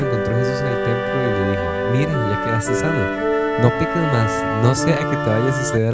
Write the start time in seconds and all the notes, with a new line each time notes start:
0.00 G3 B3 G4 D5
2.11 F#3 D4 A4
2.64 G3 B4 E5
3.16 A3 A4
3.70 C#4
4.74 D3 F4 D5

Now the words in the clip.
encontró Jesús en el templo y le dijo, mira, ya quedaste sano, no peques más, no sea que te vaya a suceder